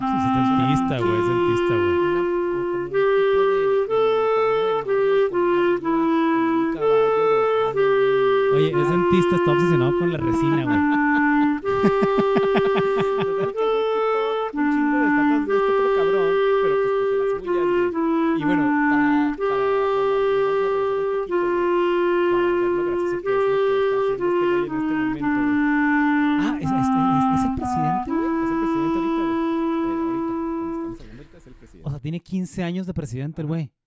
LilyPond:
\new Staff \with { instrumentName = "clarinet" } { \time 4/4 \tempo 4 = 62 c'4 f'2 g'4 | a'4 g'8 f'8 e'4 a'4 | g'4 f'4. e'8 d'4 | g'2 a'4 d'4 |
g'2 f'8 e'8 d'4 | g'2 f'2 | g'4 f'8 dis'8 d'4. c'8~ | c'8 b8 e'2. | }